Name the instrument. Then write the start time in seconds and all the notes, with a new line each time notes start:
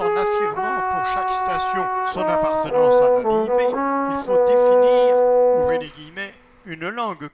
trombone
0.00 G#4
0.56 F#4
2.15 D#4
2.69 B3
3.22 A3
3.45 B3
3.73 C#4
4.25 B3